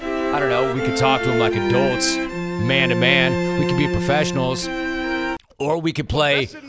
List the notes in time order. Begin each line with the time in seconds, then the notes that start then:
0.00 C4 E4 G4 E5
0.38 A#3 G4
0.75 A3 C4 A4 F5
1.19 F4
1.50 G3 A#4 G5
1.90 C4 E4 C5
2.29 F3 F4 A5
4.61 C4 E4 G5
5.02 A#4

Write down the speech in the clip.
I don't know. We could talk to them like adults, man to man. We could be professionals. Or we could play